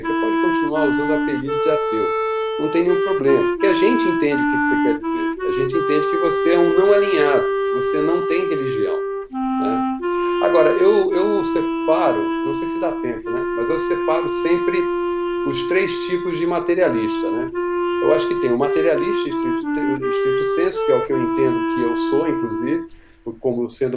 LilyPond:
\new Staff \with { instrumentName = "clarinet" } { \time 4/4 \tempo 4 = 84 e'4 d'4 a'2 | g'8 f'8 e'4 d'4 e'8 fis'8 | g'1~ | g'4 c'4 f'4. e'8~ |
e'2~ e'8 f'4.~ | f'2.~ f'8 e'8~ | e'8 f'4. g'8 f'8 e'8 d'8 | g'4 a'8 e'2~ e'8 | }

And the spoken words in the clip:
você pode continuar usando o apelido de ateu. Não tem nenhum problema, porque a gente entende o que você quer dizer. A gente entende que você é um não alinhado, você não tem religião. Né? Agora, eu, eu separo, não sei se dá tempo, né? mas eu separo sempre os três tipos de materialista. Né? Eu acho que tem o materialista estrito, estrito senso, que é o que eu entendo que eu sou, inclusive, como sendo